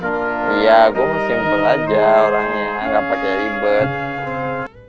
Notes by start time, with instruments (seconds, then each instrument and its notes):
0.00 tuba A#3, trombone D4, oboe F4, trumpet A#4
0.92 tuba G3, trombone D#4, oboe A#4, trumpet D#5
1.41 tuba D#3
1.87 tuba G#3, oboe G#4, trumpet C5
2.81 trombone C#4, tuba C#4, trumpet F5
3.79 tuba C#3
4.22 trombone C4